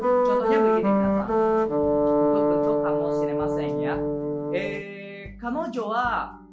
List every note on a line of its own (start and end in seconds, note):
0.00 0.41 B3
0.41 0.81 A3
0.81 1.24 G3
1.27 1.67 A3
1.67 4.82 D3